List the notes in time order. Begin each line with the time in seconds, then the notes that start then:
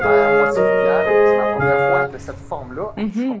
0.00 G#3 G#4 C#5 F5
0.54 F#3 A#4 D#5
1.03 G#3 G#4 C5
1.58 C#3 C#5 F5